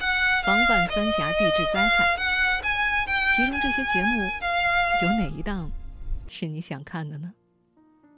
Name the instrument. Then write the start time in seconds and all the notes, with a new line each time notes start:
violin
0.00 F#5
0.43 F5
0.89 D#5
1.74 F5
2.17 F#5
2.63 G#5
3.07 G5
3.52 G#5
4.40 F5